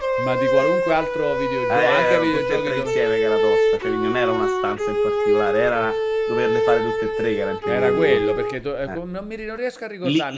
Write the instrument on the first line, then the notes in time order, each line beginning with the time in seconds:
violin
0.00 C5
0.95 B4
2.84 A4
3.81 F#4
4.77 G#4
5.73 A4
7.61 G#4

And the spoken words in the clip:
ma di qualunque altro videogioco, eh, anche videogiochi e tre insieme che era tosta, cioè quindi non era una stanza in particolare, era doverle fare tutte e tre che era impegnativo. Era quello, perché to- eh. non, mi, non riesco a ricordarmi.